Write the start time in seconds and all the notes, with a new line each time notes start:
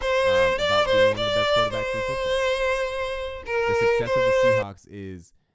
0.01 C5
0.58 D5
0.85 C5
1.16 D5
1.70 C5
3.46 A#4
4.05 C5